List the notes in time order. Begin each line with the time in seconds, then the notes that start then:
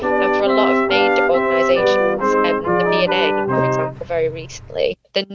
0.00 B3 D4 G4 D5
0.43 C4 E5
0.89 B3 D4 F5
1.30 C4 E5
1.74 G3 B3 D5
1.98 F4
2.19 G#3 C4 D#4 C5
2.61 F3 F4 G#4 D5
2.84 D#4
3.05 G3 D4 G4 B4
3.47 C3 D#4 C5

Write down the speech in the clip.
And for a lot of major organisations, um, the V&A, for example, very recently, the